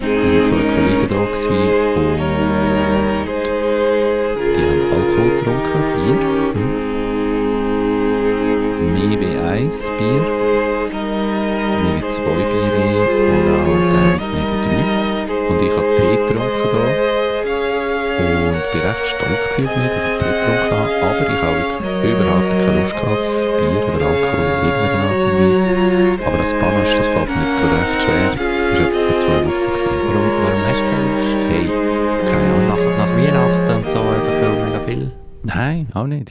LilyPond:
<<
  \new Staff \with { instrumentName = "violin" } { \time 4/4 \tempo 4 = 55 gis'8 ais'8 c''4 cis''4 c''4 | ais'2 gis'2~ | gis'4 c''4 dis''4 c''4~ | c''8 cis''8 dis''4 c''4 dis''4 |
f''4 fis''4 gis''8 fis''8 f''4 | dis''2 f''4 ais''4 | gis''4 fis''4 f''8 dis''8 cis''4~ | cis''4 c''4 cis''4 dis''4 | }
  \new Staff \with { instrumentName = "violin" } { \time 4/4 dis'4 gis'4 ais'4 gis'4~ | gis'4 g'4 dis'2~ | dis'4 gis'4 ais'4 gis'4~ | gis'4 ais'4 gis'4 c''4 |
cis''2 dis''4. cis''8~ | cis''4 c''4 cis''2 | c''4 ais'4 gis'4 ais'4~ | ais'4 gis'2 g'4 | }
  \new Staff \with { instrumentName = "viola" } { \time 4/4 c'8 cis'8 dis'2. | f'4 dis'8 cis'8 c'2~ | c'4 dis'2. | f'4 dis'2 gis'4~ |
gis'4 ais'4 gis'2 | ais'4 gis'2 fis'8 f'8 | dis'4 cis'8 dis'8 f'2 | dis'2 gis4 ais4 | }
  \new Staff \with { instrumentName = "cello" } { \time 4/4 gis,4 gis4 g4 gis4 | cis4 dis4 gis,2~ | gis,4 gis4 g4 gis4 | g8 f8 g4 gis2 |
cis'4 ais4 c'4 cis'4 | fis4 gis4 cis4 fis4 | gis4 ais8 c'8 cis'8 c'8 ais8 gis8 | g4 gis8 fis8 f4 dis4 | }
>>